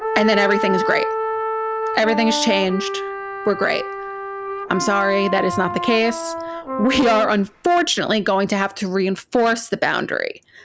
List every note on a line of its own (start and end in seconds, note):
0.00 2.00 A4
2.00 2.67 D4
2.68 4.68 G4
4.68 6.01 F4
6.01 6.65 E4
6.65 7.32 C4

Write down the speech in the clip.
and then everything is great. Everything has changed. We're great. I'm sorry, that is not the case. We are unfortunately going to have to reinforce the boundary.